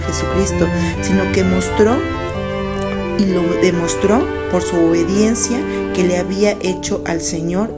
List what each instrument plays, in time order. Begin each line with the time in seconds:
0.00 cello C4, viola G4, violin C5 E5
0.47 cello F3, viola F4, violin A5
0.72 viola E4
0.91 cello G3, viola D4, violin B4
0.97 violin G5
1.37 cello A3, viola C4, violin A4 F5
1.64 cello B3, viola D4
1.85 cello C4, viola E4, violin G4 E5
2.09 violin C5
2.19 viola F4
2.32 cello G3, viola G4, violin D5
2.80 violin B4
3.01 viola F4
3.23 cello A3, viola E4, violin A4 C5
3.68 cello B3, viola D4, violin G4 B4
3.95 cello C4
4.15 cello D4, violin A4
4.59 violin F#4
4.86 cello D3, viola C4
5.10 violin G4
5.29 cello G3, viola A#3, violin D4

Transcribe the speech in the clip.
Jesucristo, sino que mostró y lo demostró por su obediencia que le había hecho al Señor